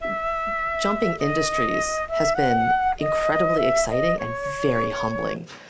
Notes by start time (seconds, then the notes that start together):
0.00 E5
1.19 D#5
2.08 E5
2.35 F#5
2.99 D#5
3.56 E5
3.87 D#5
4.18 C#5